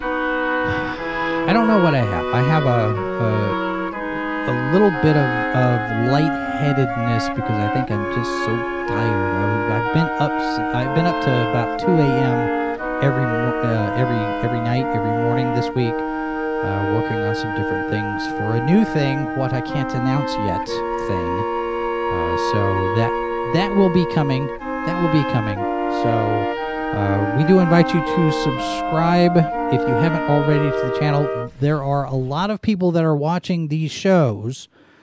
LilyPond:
<<
  \new Staff \with { instrumentName = "flute" } { \time 4/4 \tempo 4 = 61 b'4. cis''8 dis''4 cis''4 | b'4 fis''4 f''4. fis''8 | gis''2 fis''4 f''4~ | f''4 dis''4 f''2 |
g''1~ | g''8 a''8 ais''2.~ | ais''4 gis''4 f''4 g''4~ | g''4 f''4. dis''4. | }
  \new Staff \with { instrumentName = "oboe" } { \time 4/4 fis'4 gis'8 ais'8 b'4 ais'4 | gis'2. cis''8 c''8 | cis''4 ais'2 c''4 | ais'8 gis'8 fis'4 b'4 ais'4~ |
ais'1 | c''4 cis''2.~ | cis''4 c''4 ais'2 | c''2 ais'2 | }
  \new Staff \with { instrumentName = "clarinet" } { \time 4/4 dis'4 e'4 fis'4. e'8 | dis'2 cis'8 c'8 cis'8 dis'8 | f'2 dis'2 | d'4 dis'2 d'4 |
dis'1~ | dis'4 f'2.~ | f'4 dis'4 f'4 dis'4~ | dis'2 d'4 g'4 | }
  \new Staff \with { instrumentName = "bassoon" } { \time 4/4 b4 e4 b,4 fis4 | gis4 c'4 cis'2 | cis4 d'4 dis'4 a4 | ais4 b8 ais8 gis4 ais4 |
dis2. dis'4 | c'4 ais2.~ | ais4 c'4 d'4 dis'8 d'8 | c'8 ais8 gis4 ais4 dis4 | }
>>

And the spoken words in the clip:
I don't know what I have. I have a, a a little bit of of lightheadedness because I think I'm just so tired. I was I've been up I've been up to about 2 a.m. every mor- uh, every every night every morning this week, uh, working on some different things for a new thing, what I can't announce yet thing. Uh, so that that will be coming. That will be coming. So uh, we do invite you to subscribe if you haven't already to the channel. There are a lot of people that are watching these shows